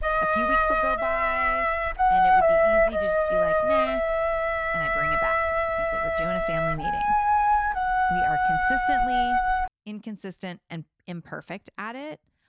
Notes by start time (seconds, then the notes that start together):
0.01 D#5
0.97 E5
1.96 F#5
2.41 E5
2.91 D#5
3.85 E5
6.77 G#5
7.73 F#5